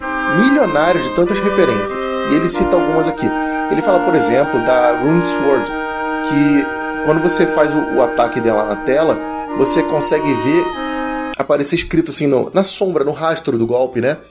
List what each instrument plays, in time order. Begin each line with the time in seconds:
0.00 bassoon C4, clarinet D#4, oboe G4, flute C5
0.60 bassoon G#3, oboe C5
1.24 bassoon G3, clarinet G4, oboe B4, flute D5
1.87 bassoon C4, oboe C5, flute D#5
2.51 bassoon D4, clarinet F4, oboe A#4, flute F5
3.14 clarinet D#4, bassoon D#4, flute G5
3.78 bassoon A#3, clarinet D4, flute F5
4.42 clarinet D#4, bassoon D#4, flute G5
5.03 bassoon D4, clarinet F4, flute G#5
5.66 clarinet D#4, bassoon D#4, flute G5
6.93 bassoon D#3
8.83 bassoon D#4
9.16 flute G#5
9.46 bassoon D4, clarinet F4, flute A#5
10.10 bassoon D#4, clarinet F#4, oboe D#5
10.71 bassoon C4, clarinet D#4, flute G#5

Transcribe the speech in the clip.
milionário de tantas referências. E ele cita algumas aqui. Ele fala, por exemplo, da Rune Sword, que quando você faz o, o ataque dela na tela, você consegue ver aparecer escrito assim no, na sombra, no rastro do golpe, né?